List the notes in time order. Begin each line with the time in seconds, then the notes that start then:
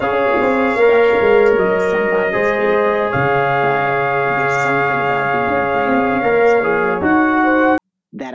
0.00 C#4 G#4 C#5 F5
0.41 C4
0.75 A#3 A#4
1.21 G#3
1.56 F#3 D#5
2.32 G#3 G#4 C5
3.10 C#3 C#5 F5
5.46 C#4
5.85 C4
6.22 A#3 A#4
6.63 G#4
7.01 D#4 F#4 F#5
7.43 C5